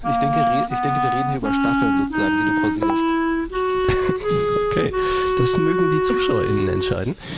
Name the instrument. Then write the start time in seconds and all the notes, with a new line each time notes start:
clarinet
0.03 A#3
0.68 B3
1.41 C#4
2.09 D#4
2.77 E4
3.50 F#4
4.20 G#4
4.89 F#4